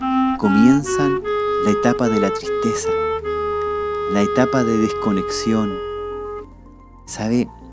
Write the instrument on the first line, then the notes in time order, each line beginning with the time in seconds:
clarinet
0.00 C4
0.40 C#4
0.82 F#4
1.21 G#4
2.01 A4
2.42 G#4
2.81 A4
3.21 G#4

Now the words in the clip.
comienzan la etapa de la tristeza, la etapa de desconexión. Sabe